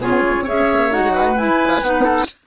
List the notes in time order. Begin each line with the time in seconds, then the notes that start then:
0.00 C#3 F4 G#4 C#5
0.44 C#4 G#4 C#5 E5
0.90 D#4 F#4 F#5
1.14 B4
1.36 E4 G#5
1.81 B3 D#4 F#5
2.03 A4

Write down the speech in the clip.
думала, ты только про реальные спрашиваешь.